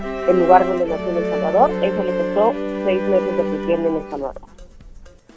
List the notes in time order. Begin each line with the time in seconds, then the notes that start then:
0.00 C4 G4 E5
0.81 A3 A4 D5
0.87 F#3
1.68 D4 C5
2.51 G3 G4 B4